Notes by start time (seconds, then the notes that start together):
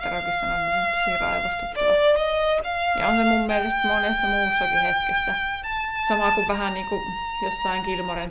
0.00 F5
1.75 D5
2.16 D#5
2.64 F5
3.48 G5
5.63 A5
6.52 A#5